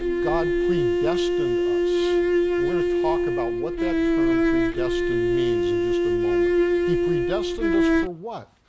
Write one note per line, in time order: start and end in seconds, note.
0.00 3.77 F4
3.77 4.73 E4
4.74 7.59 F4
7.60 8.07 E4